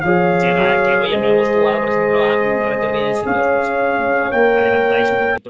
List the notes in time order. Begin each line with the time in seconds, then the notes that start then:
0.00 F3 G#4 C#5 F5
0.57 F#3
1.10 G#3 C5 D#5
3.25 C#4 C#5 F5
4.31 A#3 A#4 G5